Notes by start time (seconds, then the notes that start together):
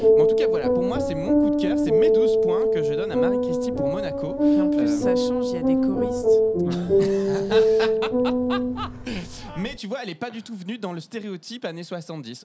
0.00 A3
0.62 B3
0.94 C#4
1.26 D4
1.87 A3
3.12 B3
3.75 C#4
4.37 D4
5.01 B3
5.62 C4
5.95 B3
6.23 A3
6.54 F3
6.88 G3
7.49 A3
8.11 B3